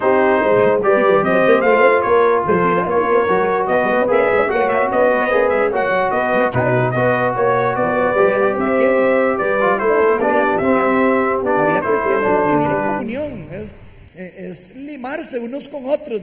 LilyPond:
<<
  \new Staff \with { instrumentName = "trumpet" } { \time 4/4 \tempo 4 = 147 c''2 d''4 dis''4 | f''4 cis''4 c''4 cis''4~ | cis''4 dis''4 e''4 fis''8 e''8 | dis''4. e''8 fis''4 dis''4 |
b'4 dis''4 cis''4 d''4~ | d''4 e''2 d''4 | c''4 d''4 e''2 | d''4 c''2 b'4 | }
  \new Staff \with { instrumentName = "horn" } { \time 4/4 g'4 c''4 b'4 c''4~ | c''4 ais'4 a'4 ais'4~ | ais'4 b'2 cis''4 | b'2 cis''4 b'4 |
fis'4 b'4 cis''4 b'4~ | b'4 c''2 b'4 | a'4 g'2.~ | g'4 a'2 g'4 | }
  \new Staff \with { instrumentName = "trombone" } { \time 4/4 dis'2 g'2 | f'1 | fis'2 gis'4 fis'4~ | fis'4 gis'4 fis'2 |
dis'4 fis'2. | g'2.~ g'8 f'8 | e'4 d'4 c'2 | d'4 e'4 d'2 | }
  \new Staff \with { instrumentName = "tuba" } { \time 4/4 c'4 gis4 g4 c'4 | a4 ais4 f4 ais4 | fis4 b4 ais8 gis8 ais4 | b4 ais8 gis8 ais8 fis8 b4 |
b,4 b4 ais4 b4 | g4 c'2 g4 | a4 b4 c'2 | b4 a8 g8 fis8 d8 g4 | }
>>